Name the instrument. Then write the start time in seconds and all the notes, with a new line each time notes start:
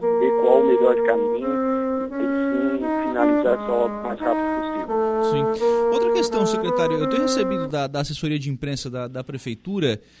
bassoon
0.00 A#3
1.40 C4
2.09 C#4
2.80 D#4
3.17 D4
3.45 G#3
4.19 D#4
4.87 A3
5.59 A#3
6.29 A3
6.64 B3
6.98 C4